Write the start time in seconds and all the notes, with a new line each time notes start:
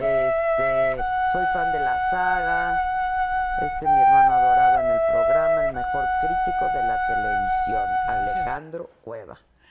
0.00 E5
0.96 F#5
3.84 G5
4.29 F#5
4.76 E5
5.72 F#5